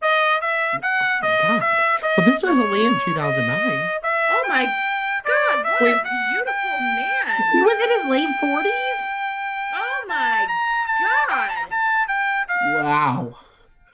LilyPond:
\new Staff \with { instrumentName = "trumpet" } { \time 4/4 \tempo 4 = 149 dis''4 e''4 fis''4 dis''4 | e''4 dis''4 cis''2 | dis''2 e''4 g''4~ | g''4 d''4 e''4 fis''4 |
g''2 a''4 g''4~ | g''1~ | g''4 a''4 ais''4 a''4 | g''8 a''16 ais''16 a''4 g''4 f''4 | }